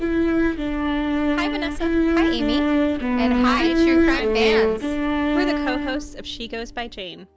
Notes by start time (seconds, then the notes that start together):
0.00 E4
0.57 D4
1.80 E4
2.38 D4
3.00 B3
3.59 E4
4.19 A3
4.81 D4